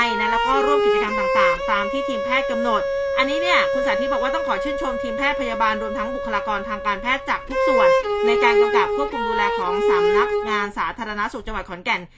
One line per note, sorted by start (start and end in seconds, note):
0.00 0.54 A#4
0.54 1.07 G#4
1.08 1.58 C5
1.58 7.48 C#5
7.51 8.03 C5
8.03 9.10 G#4
9.11 9.64 A#4
9.64 10.71 G#4